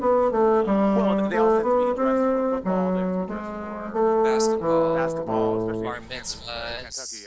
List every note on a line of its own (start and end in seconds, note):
0.00 0.31 B3
0.31 0.64 A3
0.65 1.31 G3
1.31 1.62 A3
1.62 1.95 B3
1.95 2.61 C4
2.64 3.27 F#3
3.27 3.93 G#3
3.93 4.59 A3
4.60 5.25 E3
5.25 5.91 A2